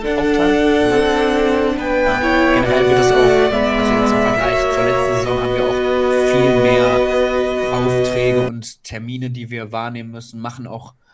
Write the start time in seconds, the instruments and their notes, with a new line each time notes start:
0.00 viola D4, cello D4, violin A4 F#5
0.90 cello C4
1.76 cello B3, violin B4 G5
2.22 viola E4, violin C#5
2.64 viola F#4, violin D5 F#5
3.09 cello A3
3.50 cello G#3, viola B3, violin E5
4.39 cello A#3, viola F#4, violin C#5
5.24 cello B3, violin B4 D#5
7.63 cello B2